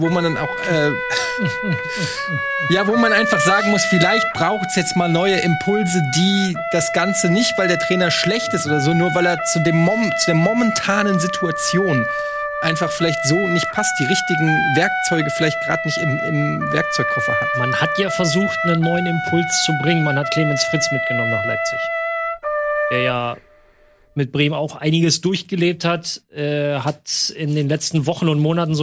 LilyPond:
\new Staff \with { instrumentName = "trumpet" } { \time 4/4 \tempo 4 = 83 b'2. cis''4 | d''4 e''4 fis''2~ | fis''4 e''2. | fis''4 e''2 d''4~ |
d''2 e''4 fis''4 | g''8 fis''8 e''2 d''4~ | d''4 e''4 fis''2 | e''2. d''4 | }